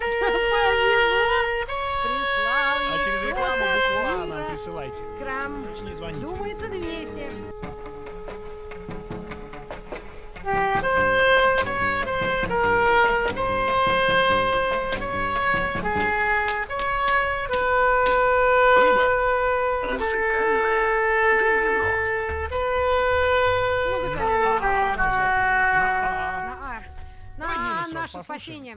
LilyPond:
\new Staff \with { instrumentName = "oboe" } { \time 4/4 \tempo 4 = 72 ais'2 cis''2 | c''4 gis'2.~ | gis'1~ | gis'8 g'8 c''4 cis''8 c''8 ais'4 |
c''2 cis''4 gis'4 | cis''4 b'2. | a'2. b'4~ | b'4 a'8 g'8 fis'2 | }